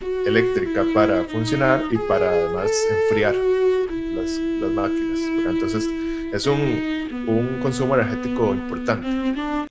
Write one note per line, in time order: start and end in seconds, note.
0.01 0.65 F#4
0.65 1.28 E4
1.28 1.92 D#4
1.94 2.58 G#4
2.58 3.22 A4
3.22 3.86 F#4
3.89 6.43 E4
6.43 7.08 D#4
7.11 9.02 B3
9.02 9.34 C4
9.35 9.67 D4